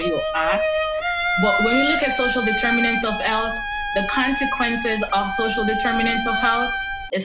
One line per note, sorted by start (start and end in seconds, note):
0.00 1.01 D#5
1.01 2.01 F5
2.01 3.03 G5
3.06 5.09 G#5
5.09 7.10 G5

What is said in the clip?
you'll ask. But when we look at social determinants of health, the consequences of social determinants of health is